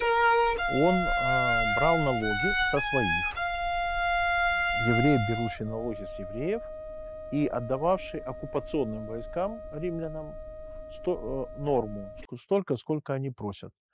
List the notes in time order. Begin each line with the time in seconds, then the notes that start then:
0.00 A#4
0.58 F5
2.21 F#5
2.76 G#5
3.35 F5
5.55 D#5